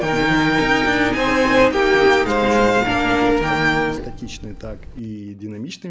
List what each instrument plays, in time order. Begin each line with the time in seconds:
0.00 cello D#3, viola D#4, violin A#4 G5
0.60 cello D#4
0.85 cello D4
1.12 cello C4, violin C5 G#5
1.71 cello A#3, violin G4 G5
2.25 cello G#3, violin C5 F5
2.84 cello A#3, viola D4, violin A#4
3.40 cello D#3, viola A#3, violin G5